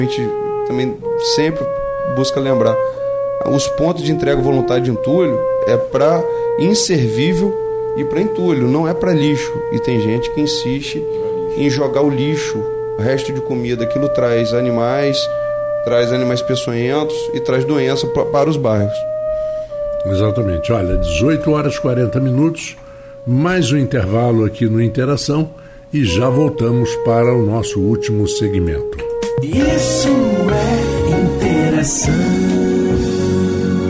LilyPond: \new Staff \with { instrumentName = "horn" } { \time 4/4 \tempo 4 = 61 gis'4 ais'8 cis''4 c''8 cis''4 | f'4 c''4 ais'4 a'4~ | a'4 ais'2 a'4~ | a'2 d''2~ |
d''4 ais'2 dis''4 | d''2. cis''4~ | cis''2~ cis''8 b'8 ais'4 | gis'4. ais'8 c''4 ais'4 | }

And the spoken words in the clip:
a gente também sempre busca lembrar, os pontos de entrega voluntária de entulho é para inservível e para entulho, não é para lixo. E tem gente que insiste em jogar o lixo o resto de comida, aquilo traz animais, traz animais peçonhentos e traz doença para os bairros. Exatamente. Olha, 18 horas e 40 minutos, mais um intervalo aqui no Interação e já voltamos para o nosso último segmento. Isso é interação.